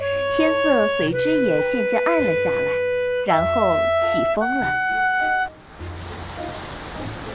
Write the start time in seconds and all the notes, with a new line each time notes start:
0.00 C#5
1.12 B4
3.27 E5
4.39 F#5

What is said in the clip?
天色随之也渐渐暗了下来，然后起风了。